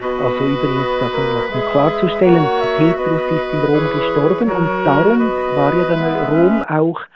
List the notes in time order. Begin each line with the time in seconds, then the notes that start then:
0.00 B2 F#4 B4 D#5
0.74 B3
1.12 A#3
1.48 G#3 G#4 E5
2.22 A#3 F#4 C#5 F#5
2.60 E5
2.96 B3 B4 D#5
3.69 E3 G#4 C#5
4.44 F#3 F#4 A#4
5.17 B3 B4 D#5
5.90 G#3 E5
5.96 B3
6.29 C#4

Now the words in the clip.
Also übrigens, das um noch klarzustellen, Petrus ist in Rom gestorben und darum war ja dann Rom auch